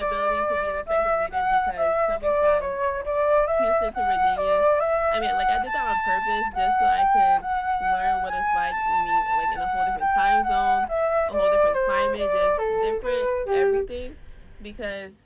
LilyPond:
\new Staff \with { instrumentName = "flute" } { \time 4/4 \tempo 4 = 138 d''2 e''4 fis''4 | e''4 d''4 cis''4 d''4 | e''4 fis''4 d''4 e''4 | fis''4 a''2 fis''4 |
g''4 fis''2 gis''4 | a''2 fis''4 g''4 | fis''4 e''4 d''4 c''4 | d''4 a'4 b'4 g'4 | }